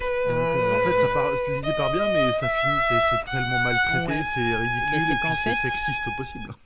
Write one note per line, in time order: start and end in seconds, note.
0.00 1.62 B4
1.62 2.41 D#5
2.41 3.22 E5
3.27 4.08 F#5
4.08 6.48 G#5